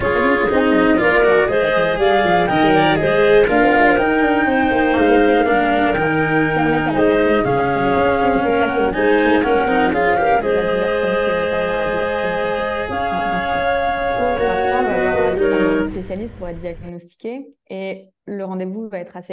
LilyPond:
<<
  \new Staff \with { instrumentName = "flute" } { \time 4/4 \tempo 4 = 121 cis''4 dis''4 d''4 dis''4 | f''4 g''4 dis''4 f''4 | g''2 f''2 | g''2 dis''4 f''4~ |
f''4. fis''8 gis''4 fis''4 | f''4 dis''2.~ | dis''2 f''2~ | f''4 fis''4 dis''4 cis''4 | }
  \new Staff \with { instrumentName = "clarinet" } { \time 4/4 gis'2 ais'4 c''4 | d''4 dis''8 d''8 c''4 ais'4~ | ais'4 c''2 ais'4~ | ais'2 c''4 gis'4~ |
gis'4 ais'4 c''4 ais'4 | gis'8 ais'8 c''2.~ | c''2 cis''2~ | cis''2 b'4 ais'4 | }
  \new Staff \with { instrumentName = "cello" } { \time 4/4 f'4 dis'4 f'8 fis'8 gis'4~ | gis'4 ais'4 gis'4 f'4 | dis'2. d'4 | dis'2. cis'4~ |
cis'2 dis'4 cis'8 dis'8 | f'8 g'8 gis'2.~ | gis'1~ | gis'4 fis'2 dis'4 | }
  \new Staff \with { instrumentName = "tuba" } { \time 4/4 cis'4 c'4 ais4 gis4 | g8 f8 dis4 gis4 d'4 | dis'8 d'8 c'8 ais8 gis4 ais4 | dis2 gis4 cis4 |
cis'8 c'8 ais4 gis4 ais8 c'8 | cis'4 gis2.~ | gis2 cis'2~ | cis'8 b8 ais4 b8 ais8 g4 | }
>>